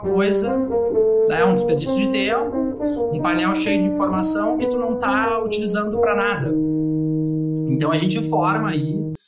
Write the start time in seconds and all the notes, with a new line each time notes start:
0.03 G3
0.46 C4
0.70 A#3
0.93 A3
1.35 A#3
1.85 C4
2.28 A#3
2.51 C4
2.79 D4
2.96 A#3
3.19 D#4
3.65 D4
4.12 D#4
4.59 B3
5.04 C4
5.22 A#3
5.45 G#3
5.94 A#3
6.40 D#3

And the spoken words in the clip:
coisa, né, um desperdício de tempo, um painel cheio de informação que tu não está utilizando para nada. Então a gente forma aí,